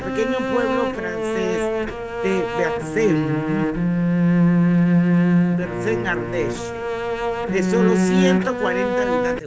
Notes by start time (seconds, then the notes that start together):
0.00 C4
0.94 A3
1.89 A#3
2.80 D#3
3.75 F3
5.62 A#2
6.55 A#3
7.47 F#3
8.42 B3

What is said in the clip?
pequeño pueblo francés de Bersen, Bersen Ardèche, de solo 140 habitantes.